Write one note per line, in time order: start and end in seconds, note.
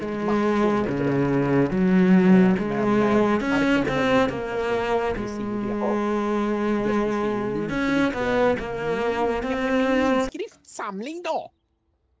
0.00 0.86 G#3
0.88 1.70 C#3
1.70 2.56 F#3
2.58 3.40 G#3
3.40 3.83 C#4
3.88 4.29 C4
4.29 5.14 A#3
5.15 7.69 G#3
7.69 8.12 C#4
8.13 8.56 B3
8.59 9.42 A#3
9.42 10.28 C4